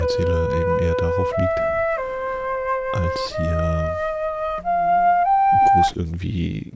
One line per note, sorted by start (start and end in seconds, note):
0.00 1.32 B4
1.32 1.97 E5
1.97 3.28 C5
3.30 4.62 D#5
4.63 5.24 F5
5.24 5.90 G5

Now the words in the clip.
erzähle, eben eher darauf liegt, als hier groß irgendwie